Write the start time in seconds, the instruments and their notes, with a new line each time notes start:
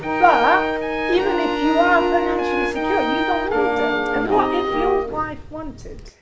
0.00 double bass D#4, saxophone D#4, horn A#4, oboe G5
0.81 oboe G#5
1.18 double bass D4, saxophone F4, oboe A#5
1.59 saxophone D#4
1.95 saxophone F4
2.38 oboe G#5
2.72 saxophone D#4, double bass D#4, oboe G5
3.50 double bass A#3, saxophone D4, oboe F5
3.90 horn G#4
4.27 double bass C4, saxophone D#4, horn G4, oboe D#5
4.67 double bass A#3, saxophone G4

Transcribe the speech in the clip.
But even if you are financially secure, you don't want them. And No. what if your wife wanted?